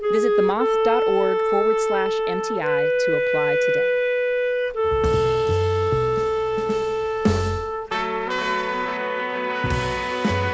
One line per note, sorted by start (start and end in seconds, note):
0.00 0.53 G#4
0.56 2.62 A4
2.62 4.73 B4
4.74 7.89 A4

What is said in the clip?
Visit themoth.org forward slash MTI to apply today.